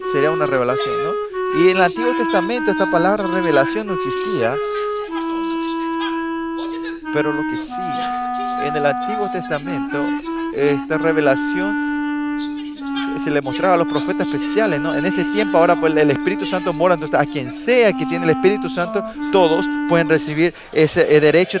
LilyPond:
\new Staff \with { instrumentName = "clarinet" } { \time 4/4 \tempo 4 = 94 fis'4 gis'4 fis'4 e'4 | dis'4 e'4 fis'4 gis'4 | e'2. dis'4 | b2. cis'8 d'8 |
e'8 cis'8 d'2. | cis'4 d'2.~ | d'1 | c'4. a8 d'2 | }